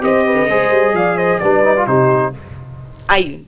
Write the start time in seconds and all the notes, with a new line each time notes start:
0.00 C4 G4 C5 D#5
0.26 B4
0.48 G#3 G#4 C5
0.70 G3
0.92 F3 D5 F5
1.17 C5 D#5
1.39 G3 D4 B4 D5
1.64 D#4
1.76 F4
1.86 C3 D#4 G4 C5